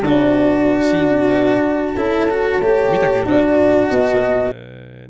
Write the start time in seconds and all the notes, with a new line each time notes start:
0.00 D4 F#4 D5 A5
1.95 C#4 E4 A4
2.30 F#4
2.59 A3 G4 C#5
3.24 D4 F#4 D5
3.89 B3 D#5